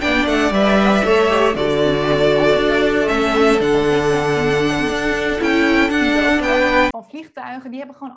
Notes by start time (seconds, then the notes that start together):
0.00 B3 D4 D5 G5
0.25 A3 F#5
0.50 G3 B4 E5
1.03 A3 A4 C#5
1.27 G4
1.55 D3 F#4 A4 D5
2.56 D4
3.06 A3 C#4 E5
3.60 D3 D4 F#5
4.88 D4
5.39 C#4 E4 G5
5.89 D4 F#5
6.39 B3 B4 G5